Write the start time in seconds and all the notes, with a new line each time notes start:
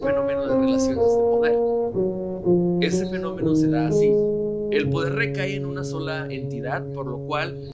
0.01 C#4
0.48 C4
0.96 A#3
1.94 F#3
2.45 F3
2.90 F#3
3.41 D#3
3.88 G#3
4.84 C#3